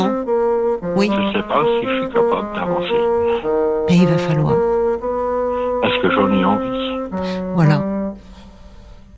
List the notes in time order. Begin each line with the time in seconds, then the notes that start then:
0.00 C4
0.25 A#3
0.81 F3
1.06 G3
1.33 G#3
1.58 A#3
1.83 C4
2.12 A#3
2.36 G#3
2.63 F3
2.87 A#3
3.42 D#3
3.95 F3
4.46 A#3
5.00 B3
6.04 C4
7.11 F#3
7.61 G3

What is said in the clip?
ans. Oui, Je sais pas si je suis capable d'avancer. mais il va falloir. Est-ce que j'en ai envie? Voilà.